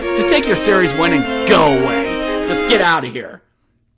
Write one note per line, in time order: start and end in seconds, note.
0.00 0.41 A#3
0.00 0.42 F4
0.00 0.60 A#4
0.00 0.42 C#5
0.43 0.83 C4
0.43 0.81 D#4
0.43 0.81 D#5
0.63 0.99 G#4
0.81 1.22 C#4
0.81 1.21 C#4
0.81 1.61 F5
0.99 1.19 A#4
1.21 1.61 A3
1.21 1.63 C4
1.21 1.62 C5
1.62 2.03 A#3
1.62 2.04 C#4
1.62 2.23 A#4
1.62 1.82 F#5
1.86 2.04 F5
2.03 2.43 C4
2.03 2.83 D#4
2.03 2.44 D#5
2.26 2.83 G#4
2.45 2.62 C#4
2.45 2.83 F5
2.62 2.83 C4